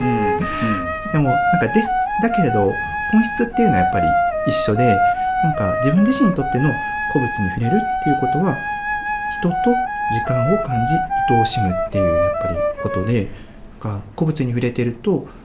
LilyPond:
\new Staff \with { instrumentName = "flute" } { \time 4/4 \tempo 4 = 146 gis'4 dis''2 f''4 | gis''8 fis''8 gis''8 f''8 fis''8 gis''4.~ | gis''8 fis''4 f''4 dis''4 f''8~ | f''8 fis''4 dis''4 cis''4 fis''8 |
gis''2~ gis''8 fis''4.~ | fis''8 gis''2~ gis''8 fis''4 | gis''4 e''4 fis''4 g''4 | fis''8 e''8 d''4 e''8 d''8 cis''4 | }